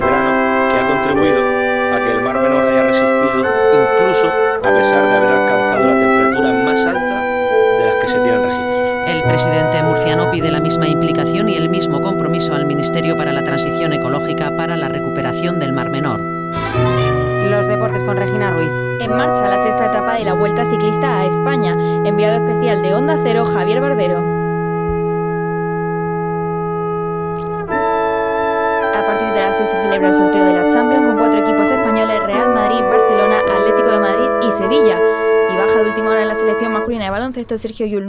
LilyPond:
<<
  \new Staff \with { instrumentName = "trumpet" } { \time 4/4 \tempo 4 = 52 c''4 d''4 e''4 fis''4 | g''8 fis''8 e''8 fis''8 g''4 fis''4~ | fis''4 e''2.~ | e''2~ e''8 dis''4 b'8~ |
b'8 dis''4 e''2~ e''8~ | e''1 | a''4 g''4 fis''4 e''4 | d''2 cis''2 | }
  \new Staff \with { instrumentName = "horn" } { \time 4/4 g'2 c''2 | b'4 g'8 a'8 b'2~ | b'8 a'8 g'2.~ | g'2~ g'8 fis'4.~ |
fis'8 b'2.~ b'8~ | b'1 | a'1 | b'2 a'2 | }
  \new Staff \with { instrumentName = "trombone" } { \time 4/4 e'4 g'2 a'4 | d'4 e'2. | dis'4 b2.~ | b1~ |
b8 fis'4 gis'2~ gis'8~ | gis'1 | e'2 d'4. e'8 | fis'4 e'2. | }
  \new Staff \with { instrumentName = "tuba" } { \time 4/4 c'4 b4 c'4 a4 | g4 c'4 b8 a8 b4 | b,4 e2.~ | e2~ e8 b,4.~ |
b,8 b4 e2~ e8~ | e1 | cis'2 d'4. cis'8 | b8 a8 gis4 a2 | }
>>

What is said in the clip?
verano, que ha contribuido a que el Mar Menor haya resistido incluso a pesar de haber alcanzado la temperatura más alta de las que se tienen registros. El presidente murciano pide la misma implicación y el mismo compromiso al Ministerio para la Transición Ecológica para la recuperación del Mar Menor. Los deportes con Regina Ruiz. En marcha la sexta etapa de la Vuelta Ciclista a España. Enviado especial de Onda Cero, Javier Barbero. A partir de las 6 se celebra el sorteo de la Champions con cuatro equipos españoles, Real Madrid, Barcelona, Atlético de Madrid y Sevilla. Y baja de última hora en la selección masculina de baloncesto, Sergio Yul